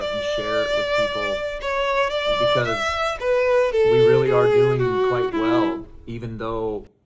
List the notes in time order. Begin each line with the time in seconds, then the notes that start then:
0.00 D5
1.61 C#5
2.10 D5
2.64 E5
3.20 B4
3.72 A4
4.26 G#4
4.78 F#4
5.31 E4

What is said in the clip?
it and share it with people because we really are doing quite well even though